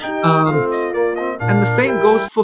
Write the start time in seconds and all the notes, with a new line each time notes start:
0.00 D#4 G4 G5
0.44 A3 C4 F4 F5
0.70 D#5
0.93 A#3 D5
1.15 C4 D#5
1.38 A#2 D4 A#4 F5
1.82 G3 E4 G5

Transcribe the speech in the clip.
Um, and the same goes for